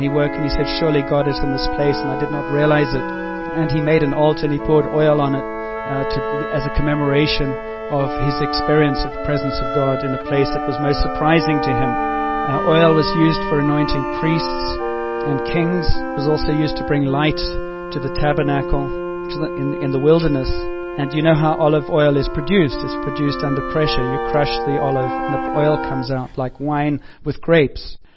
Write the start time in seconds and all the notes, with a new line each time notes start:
0.00 C#4 E4 G#4 E5
1.15 B3 D#4 B4 F#5
1.76 A3
2.26 G#3 E4 G#5
2.89 F#3
3.43 E3
4.55 A3 C#5 E5
5.71 A4
7.97 D4 D5 F#5
9.09 C#4 E5
10.23 D4 D5 F#5
10.78 C4
11.34 A#3 D4 G5
11.92 A3
12.50 G3 G4 A#5
13.61 D4 F4 A5
14.21 C4
14.77 A#3 G5
15.88 C4 E4 C5
17.01 F3 F4 A5
20.41 F4
22.12 E4
22.68 D4 D5
23.23 C4
23.79 A#3 G5
24.93 C4 E4 C5
25.52 A#4